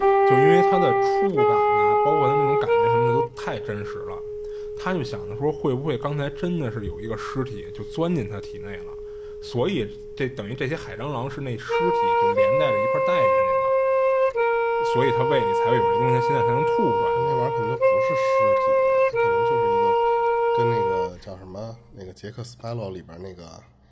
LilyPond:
\new Staff \with { instrumentName = "saxophone" } { \time 4/4 \tempo 4 = 91 g'2 gis'2 | ais'4 gis'2.~ | gis'1~ | gis'1~ |
gis'4.~ gis'16 ais'4 c''4~ c''16~ | c''4.~ c''16 ais'2~ ais'16~ | ais'2. c''4~ | c''4 ais'2. | }